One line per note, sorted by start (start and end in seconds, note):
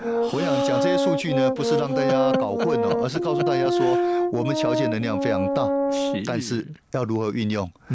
0.00 0.29 A#3
0.29 1.23 C#4
1.25 1.55 C4
1.55 1.85 A#3
1.85 2.47 C4
2.47 3.09 A#3
3.14 4.34 F4
4.34 4.96 D#4
4.98 6.21 C#4